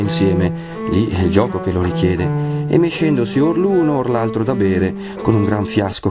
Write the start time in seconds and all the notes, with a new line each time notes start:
0.03 E3
0.74 A3
1.12 G3
1.46 F#3
1.87 E3
2.18 D3
2.96 G3
3.33 A3
3.70 B3
4.08 A3
4.43 G3
5.20 A3